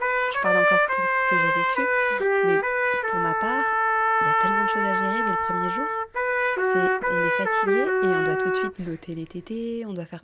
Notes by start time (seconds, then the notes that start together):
0.00 B4
0.33 C#5
0.43 D5
0.88 C5
1.75 B4
2.20 G4
2.62 B4
3.03 A4
6.14 B4
6.57 F#4
7.02 B4
7.45 A4
7.66 G4
7.86 F#4